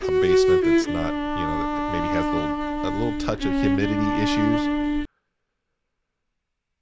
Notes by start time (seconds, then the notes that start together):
0.02 F#4
0.62 E4
0.85 D4
3.40 C#4
3.80 D4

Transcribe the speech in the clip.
a basement that's not, you know, that maybe has a little a little touch of humidity issues.